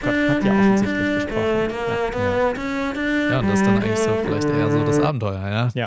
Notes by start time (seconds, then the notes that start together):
0.02 D4
0.41 G3
0.85 D4
1.29 A3
1.70 A#3
2.13 B3
2.56 C#4
2.95 D4
3.42 G3
3.81 A3
4.29 D3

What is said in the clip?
Gott hat ja offensichtlich gesprochen. Ja. Ja. Ja, und das ist dann eigentlich so vielleicht eher so das Abenteuer, ja, ja.